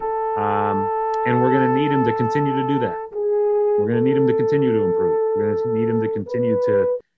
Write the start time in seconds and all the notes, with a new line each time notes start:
0.00 A4
3.12 G#4
3.91 A4
6.26 B4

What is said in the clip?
Um, and we're going to need him to continue to do that. We're going to need him to continue to improve. We're going to need him to continue to